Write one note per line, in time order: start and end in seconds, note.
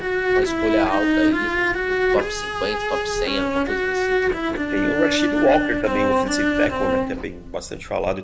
0.00 0.43 F#4
0.45 0.88 E4
0.89 1.32 D#4
1.32 1.74 F4
1.74 2.17 F#4
2.20 3.26 G#4
3.26 3.66 C#4
3.66 4.31 F#4
4.32 4.54 E4
4.56 5.84 D4
5.84 6.27 C4
6.27 6.70 D4
6.70 7.13 C4